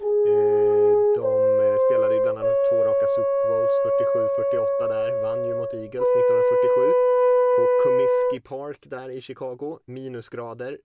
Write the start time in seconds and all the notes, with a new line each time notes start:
0.00 G#4
1.21 C5
2.39 C#5
5.97 B4